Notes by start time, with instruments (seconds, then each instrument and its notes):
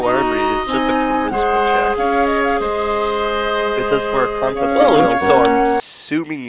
0.00 bassoon D#4, clarinet F#4, oboe D#5, flute A#5
0.66 bassoon C4, clarinet D#4, flute G#5
1.29 bassoon G#3, clarinet G#4, oboe C5, flute F#5
1.96 bassoon C#4, oboe C#5, flute F5
2.25 flute D#5
2.43 flute F5
2.59 bassoon G#3, oboe C5, flute D#5
4.53 bassoon C#4, oboe C#5, flute F5
5.19 bassoon A#3, clarinet C#4, flute F#5